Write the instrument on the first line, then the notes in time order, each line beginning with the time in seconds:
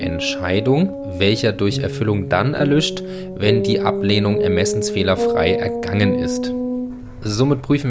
tuba
0.00 C#4
1.69 C#3
2.56 F#3
3.43 G3
4.29 G#3
5.16 A#3
6.00 B3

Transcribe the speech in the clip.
Entscheidung, welcher durch Erfüllung dann erlischt, wenn die Ablehnung ermessensfehlerfrei ergangen ist. Somit prüfen